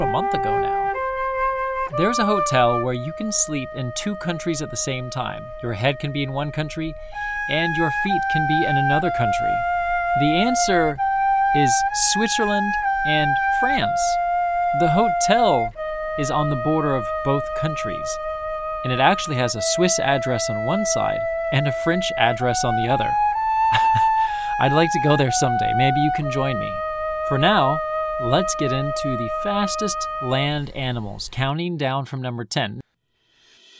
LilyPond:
\new Staff \with { instrumentName = "flute" } { \time 4/4 \tempo 4 = 63 g'4 c''4 d''4 dis''4~ | dis''2.~ dis''8 gis''8~ | gis''8 g''4 f''2 g''8~ | g''8 gis''4 g''4 f''4.~ |
f''8 dis''2.~ dis''8~ | dis''8 e''2. fis''8 | gis''8 a''4 gis''4 fis''4 dis''8~ | dis''1 | }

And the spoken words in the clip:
a month ago now. There's a hotel where you can sleep in two countries at the same time. Your head can be in one country, and your feet can be in another country. The answer is Switzerland and France. The hotel is on the border of both countries, and it actually has a Swiss address on one side and a French address on the other. I'd like to go there someday. Maybe you can join me. For now, let's get into the fastest land animals, counting down from number 10.